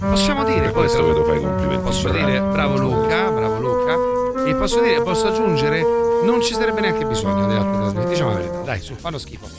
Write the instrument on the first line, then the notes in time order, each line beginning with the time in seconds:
bassoon
0.00 G3
0.35 A3
0.73 A#3
1.41 F#3
2.19 G3
2.89 A3
3.61 B3
4.33 C4
4.70 A#3
5.07 A3
5.78 A#3
6.51 A3
7.22 G3
7.93 F3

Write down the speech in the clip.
Possiamo dire Per poi questo vedo fai complimenti. Posso Bravi, dire bravo Luca, bravo Luca. E posso dire, posso aggiungere, non ci sarebbe neanche bisogno delle altre trasmissioni. Diciamo la verità, dai, su, fanno schifo.